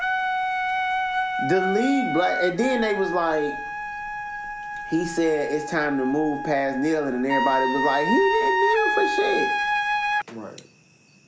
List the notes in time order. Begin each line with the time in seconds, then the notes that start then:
0.00 F#5
2.54 G#5
7.29 A#5
8.75 G#5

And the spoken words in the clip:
the league black and then they was like he said it's time to move past kneeling and everybody was like he didn't kneel for shit Right.